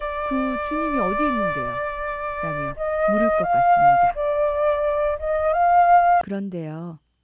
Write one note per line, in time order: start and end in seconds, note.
0.00 2.74 D5
2.76 3.43 D#5
3.43 4.12 F5
4.14 5.18 D5
5.18 5.53 D#5
5.53 6.21 F5